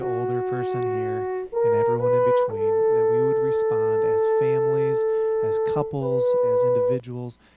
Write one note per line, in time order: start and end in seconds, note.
0.00 1.49 F#4
1.52 1.99 A#4
1.99 2.49 B4
2.49 5.99 A4
6.01 7.00 B4